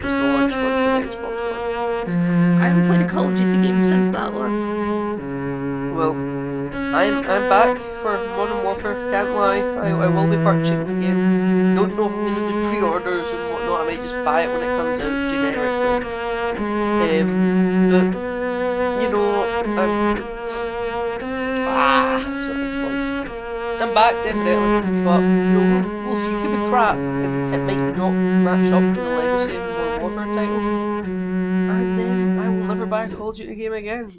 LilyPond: \new Staff \with { instrumentName = "cello" } { \time 4/4 \tempo 4 = 58 cis'8 c'8 ais4 f4 fis4 | gis4 cis4. cis'8 b8 ais8~ | ais8 b4 e4 fis4 gis8~ | gis8 ais4 b4 cis'8 b8 ais8 |
gis8 fis4 b4 ais8 gis8 ais8~ | ais8 c'4 cis'4 ais4 gis8 | fis4 gis4 cis4 fis4 | b8 ais8 gis4 fis2 | }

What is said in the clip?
was the launch one for the Xbox One. I haven't played a Call of Duty game since that one. Well, I'm I'm back for Modern Warfare. Can't lie, I I will be purchasing the game. Don't know if I'm gonna do pre-orders and whatnot. I might just buy it when it comes out generically. Um, but you know, um, ah, sorry, voice. I'm back definitely, but you know we'll we'll see. It could be crap, and it might not match up to the legacy of a Modern Warfare title. And then I will never buy a Call of Duty game again